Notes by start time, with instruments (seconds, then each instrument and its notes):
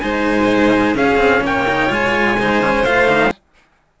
0.00 cello G#3 D#4, violin C5, trumpet G#5
0.94 cello C#4, violin G#4, trumpet F5
1.17 cello C4
1.41 cello A#3, violin C#5, trumpet G5
1.68 cello D#4
1.89 cello G#3 F4, trumpet G#5
2.39 cello D#4, violin C5
2.62 cello C#4
2.84 cello A3 F4, trumpet F5
3.07 cello D#4